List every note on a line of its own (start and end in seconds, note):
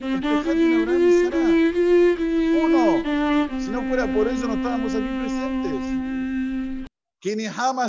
0.00 0.22 C4
0.22 0.44 D4
0.44 0.86 E4
0.86 1.30 F4
1.32 1.73 E4
1.73 2.16 F4
2.17 3.04 E4
3.04 3.48 D4
3.48 6.85 C4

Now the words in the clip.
espejate en Abraham y Sara. Uno. Si no fuera por eso, no estábamos aquí presentes. Kinihama